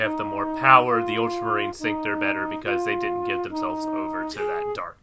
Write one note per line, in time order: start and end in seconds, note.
0.00 0.86 D#4
0.86 1.73 F4
1.77 2.62 D#4
2.62 3.47 F4
3.47 4.33 D#4
4.33 4.76 G#4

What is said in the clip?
have the more power. The Ultramarines think they're better because they didn't give themselves over to that dark